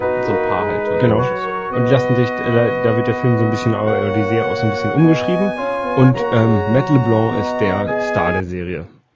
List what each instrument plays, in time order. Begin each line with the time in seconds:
0.00 tuba B3, trombone D#4, horn F#4, trumpet B4
0.30 tuba A#3
0.57 tuba G#3, horn G#4
0.83 horn B4
1.12 tuba F#3, trombone F#4, trumpet C#5
1.43 horn A#4
1.70 tuba B3, horn B4, trumpet D#5
3.86 tuba A#3, horn C#5, trumpet F#5
4.97 tuba B3, horn D#5, trumpet G#5
5.56 tuba C#4, trombone F4, horn C#5
5.82 tuba B3
6.14 tuba A#3, trombone F#4, trumpet A#5
6.41 tuba G#3
6.70 tuba F#3
7.27 tuba B3, horn D#5
7.86 trombone G#4, trumpet G#5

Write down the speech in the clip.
so ein Paar halt. So ein Genau. englisches. Und lassen sich, äh, da wird der Film so ein bisschen, au- oder die Serie auch so ein bisschen umgeschrieben. Und ähm, Matt LeBlanc ist der Star der Serie.